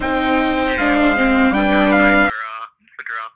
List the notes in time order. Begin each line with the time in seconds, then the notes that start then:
0.00 C4 D#4 C5 G5
0.77 G#3 D4 F5
1.16 C4
1.50 G3 D4 B4 G5
1.92 F5